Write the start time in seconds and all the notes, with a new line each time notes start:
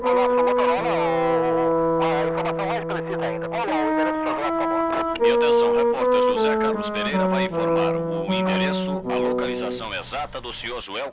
0.00 B3
0.77 E3
3.66 D#4
4.41 E4
5.19 A#3
5.97 B3
6.34 A3
6.72 G#3
7.11 F#3
7.49 E3
8.26 F#3
9.01 B2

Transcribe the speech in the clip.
com o nosso Motorola o, uma informação mais precisa ainda. Qual é o endereço do seu Joel, por favor? E atenção, repórter José Carlos Pereira vai informar o endereço, a localização exata do senhor Joel